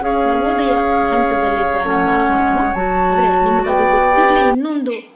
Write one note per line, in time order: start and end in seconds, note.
0.00 1.82 C#4
0.00 1.82 G#4
0.00 3.63 C#5
0.00 1.84 F5
1.83 2.27 A3
1.83 2.74 C#4
1.83 2.73 F#5
2.27 2.73 G#3
2.73 3.64 F#3
2.73 4.11 F#4
2.73 3.64 A5
3.63 4.55 B3
3.63 4.54 D5
3.63 4.55 G5
4.11 4.55 G4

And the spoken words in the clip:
ನವೋದಯ ಹಂತದಲ್ಲಿ ಪ್ರಾರಂಭ ಆದವು. ಆದರೆ ನಿಮಗದು ಗೊತ್ತಿರಲಿ ಇನ್ನೊಂದು